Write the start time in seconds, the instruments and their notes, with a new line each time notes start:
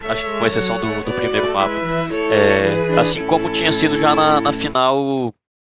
0.00 cello A3, viola A4, violin C#5 E5
0.26 cello G#3
0.52 cello F#3, violin F#5
0.79 cello A3
1.03 cello B3, viola F#4, violin D5
1.32 cello A3, violin B4
1.46 violin A4
1.56 cello G#3, viola E4, violin B4 E5
1.82 cello E3
2.10 cello A3, violin A4 C#5
2.62 cello E3, violin G#4 B4
2.88 viola D4
3.14 cello A2, viola C#4, violin E4 A4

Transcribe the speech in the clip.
Acho que com exceção do, do primeiro mapa. É, assim como tinha sido já na, na final